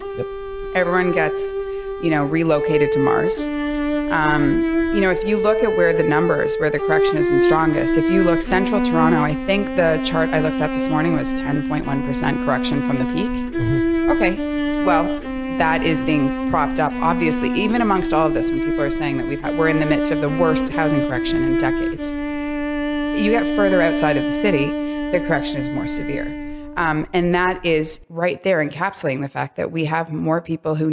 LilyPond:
\new Staff \with { instrumentName = "viola" } { \time 4/4 \tempo 4 = 71 g'2. a'4 | d'4 e'4 a'2 | g'8 f'8 e'4 b4 c'4~ | c'2 b2 |
e'4 d'4 c'2 | b4 e'2 d'4 | c'8 d'8 e'4 d'2~ | d'1 | }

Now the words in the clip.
Yep. Everyone gets, you know, relocated to Mars. Um, you know, if you look at where the numbers, where the correction has been strongest, if you look central Toronto, I think the chart I looked at this morning was 10.1% correction from the peak. Mm-hmm. Okay. Well, that is being propped up, obviously, even amongst all of this, when people are saying that we've had, we're in the midst of the worst housing correction in decades. You get further outside of the city, the correction is more severe. Um, and that is right there encapsulating the fact that we have more people who